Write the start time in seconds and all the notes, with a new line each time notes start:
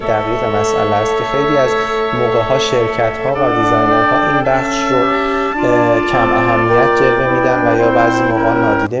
0.00 A3 A4 C#5 E5
3.34 D4 D5 F#5
3.89 G5
4.44 C#4 E5 A5
4.98 G4
5.52 D4 F4 D5
6.10 C4
6.67 A#3 G5
7.22 B3 E4
7.51 D4
7.77 C4 E4 C5
8.32 C#4 A#4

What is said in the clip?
دقیق مسئله است که خیلی از موقع ها شرکت ها و دیزاینرها این بخش رو کم اهمیت جلوه میدن و یا بعضی موقع نادیده